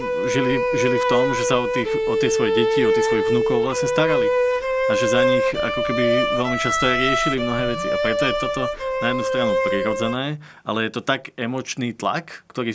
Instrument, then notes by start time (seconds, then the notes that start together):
violin
0.00 B4
1.84 A4
3.71 B4
4.61 C5
5.54 D5
6.44 E5
7.37 D5
8.78 C5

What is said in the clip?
žili, žili v tom, že sa o, tých, o tie svoje deti, o tých svojich vnúkov vlastne starali a že za nich ako keby veľmi často aj riešili mnohé veci. A preto je toto na jednu stranu prirodzené, ale je to tak emočný tlak, ktorý